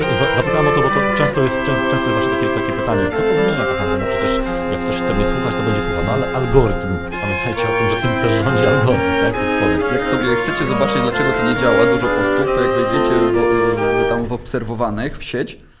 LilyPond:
<<
  \new Staff \with { instrumentName = "oboe" } { \time 4/4 \tempo 4 = 135 g''4 d''2 c''4~ | c''2. f''4~ | f''4 e''4 f''2~ | f''1 |
gis''4 g''2 f''4 | g''4 gis''4 f''2 | dis''4 f''2. | dis''2 d''4 g''4 | }
  \new Staff \with { instrumentName = "viola" } { \time 4/4 c''2 b'4 g'4~ | g'2. a'4 | g'8 gis'8 ais'4 gis'2~ | gis'1 |
c''4 cis''4 c''8 ais'8 gis'4 | ais'4 gis'2 cis''4~ | cis''4 c''4 ais'4 gis'8 g'8~ | g'4 f'2 g'4 | }
  \new Staff \with { instrumentName = "cello" } { \time 4/4 ais'4 a'4 g'8 f'8 e'4~ | e'2~ e'8 d'8 c'4~ | c'1~ | c'1 |
f'2 e'4 c'4 | cis'4 dis'4 cis'8 dis'8 f'4 | ais4 f'8 dis'8 cis'4 d'4 | c'2 ais2 | }
  \new Staff \with { instrumentName = "bassoon" } { \time 4/4 f8 e8 f4 g4 c4~ | c2 c'8 ais8 a8 g8 | c'4 c4 f2~ | f1~ |
f4 ais4 c'4 f4 | ais4 c'4 cis'8 c'8 ais8 gis8 | g4 a4 ais4 b4 | c'4 a4 ais4 dis4 | }
>>